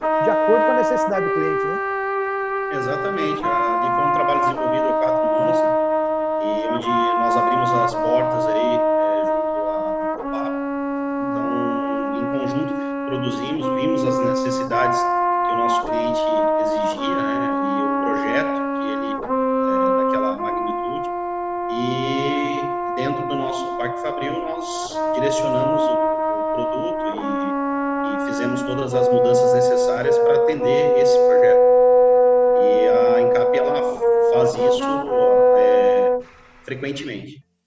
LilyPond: \new Staff \with { instrumentName = "trombone" } { \time 4/4 \tempo 4 = 53 dis'4 g'2 f'4 | dis'2 f'4 dis'4~ | dis'4 cis'2. | c'4 f'4 dis'4 cis'4~ |
cis'4 c'4 f'2~ | f'2 dis'2 | cis'4. b4 ais8 b4~ | b2 ais8 b16 cis'16 b4 | }